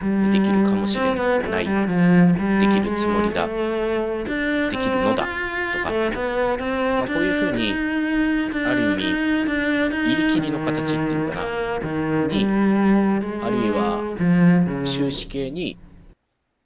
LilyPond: \new Staff \with { instrumentName = "cello" } { \time 4/4 \tempo 4 = 127 g2 c'8 b8 a8 g8 | f4 g4 gis4 a4~ | a4 d'4 c'4 f'4~ | f'8 a8 b4 c'4 d'4 |
dis'2 d'4 dis'4 | d'4 dis'4 dis2 | ais4 dis4 g2 | gis2 f4 cis4 | }